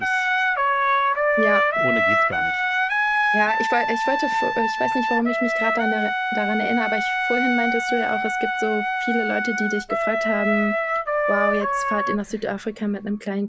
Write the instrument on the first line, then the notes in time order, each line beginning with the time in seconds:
trumpet
0.00 F#5
0.56 C#5
1.15 D5
1.72 E5
2.31 F#5
2.89 G#5
3.48 A5
5.25 E5
5.78 F#5
9.89 E5
11.05 D5
11.61 C#5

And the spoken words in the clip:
ist, ja. Ohne geht's gar nicht. Ja, ich, ich wollte, ich weiß nicht, warum ich mich gerade daran erinnere, aber ich, vorhin meintest du ja auch, es gibt so viele Leute, die dich gefragt haben, wow, jetzt fahrt ihr nach Südafrika mit einem kleinen